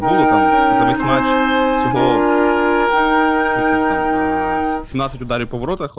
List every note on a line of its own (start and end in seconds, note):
0.00 0.48 D#4
0.00 1.94 D#4
0.00 0.97 A#4
0.00 0.97 G5
0.51 0.97 C#4
0.97 1.92 C4
0.97 1.94 C5
0.97 2.89 G#5
1.92 2.88 D4
1.92 2.91 F4
1.92 4.84 A#4
2.89 4.84 D#4
2.89 4.87 D#4
2.89 4.83 G5